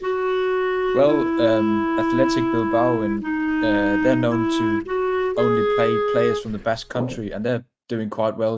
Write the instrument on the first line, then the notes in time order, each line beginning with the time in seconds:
clarinet
0.00 F#4
1.05 E4
3.21 D#4
4.28 E4
4.86 F#4
5.35 G#4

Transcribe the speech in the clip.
Well, um, Athletic Bilbao and uh, they're known to only play players from the Basque country, and they're doing quite well.